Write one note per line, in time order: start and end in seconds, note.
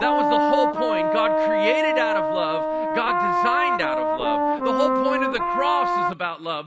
0.00 0.74 D4
0.74 3.05 D#4
3.06 3.80 F4
3.80 4.19 D#4
4.22 4.58 D4
4.58 5.35 C4
5.38 6.13 F4